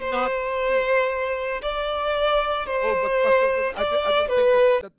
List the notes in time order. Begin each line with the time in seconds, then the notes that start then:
0.00 C5
1.61 D5
2.66 C5
3.77 D5
4.28 B4